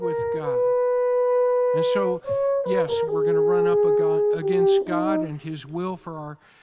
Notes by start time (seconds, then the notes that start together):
0.00 A#4
0.43 B4
2.24 C#5
2.64 B4
2.88 A#4
3.07 G#4
4.41 G4
4.86 D#4